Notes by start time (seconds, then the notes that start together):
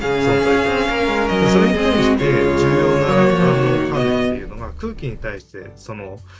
0.00 C#3 C#4 G#4 F5
0.42 C#4
0.66 C4
0.89 A#3 A#4
1.07 G#3
1.28 F#3 D#5
1.72 G#3 C4 G#4
1.95 F#4
2.18 C#3 G#3 F4 C#5
3.04 F#3 A#3 F#4
3.30 F3
3.51 D#3
3.92 B2 B3 D#5